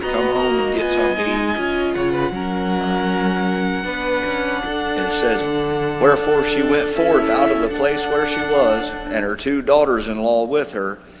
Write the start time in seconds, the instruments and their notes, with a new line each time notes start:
0.00 cello B3, viola F#4, violin D#5 A#5
0.36 cello A#3
0.77 cello B3, viola F4, violin G#5
1.17 cello G#3, viola D#4
1.57 cello C#4, viola F4
1.93 cello C#3, violin C#5 F#5
2.12 violin B4
2.30 cello F#3, viola C#4, violin A#4
3.83 cello B3, viola D4, violin B4
4.25 cello C#4
4.63 cello D4, violin A4
5.41 cello D3
6.18 cello D4
6.93 cello C#4, viola E4, violin E5
7.69 viola D4, cello D4, violin F#5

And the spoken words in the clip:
Come home and get something to eat. Uh, and it says, Wherefore she went forth out of the place where she was, and her two daughters in law with her,